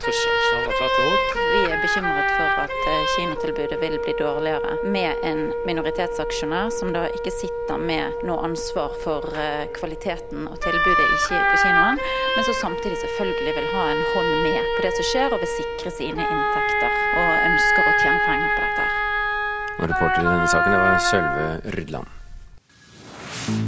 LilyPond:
\new Staff \with { instrumentName = "oboe" } { \time 4/4 \tempo 4 = 89 ais'4 c''4 ais'8 gis'8 g'4 | c''4 ais'2.~ | ais'1~ | ais'2.~ ais'8. d''16~ |
d''8. g'4 c''4 ais'4~ ais'16~ | ais'1 | gis'1~ | gis'4. fis'8 f'2 | }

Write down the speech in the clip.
trussel. Snarere tvert imot. Vi er bekymret for at eh, kinotilbudet vil bli dårligere med en minoritetsaksjonær som da ikke sitter med noe ansvar for eh, kvaliteten og tilbudet på kinoen, men som samtidig selvfølgelig vil ha en hånd med på det som skjer, og vil sikre sine inntekter og ønsker å tjene penger på dette. Og reporter i denne saken, det var Sølve Rydland.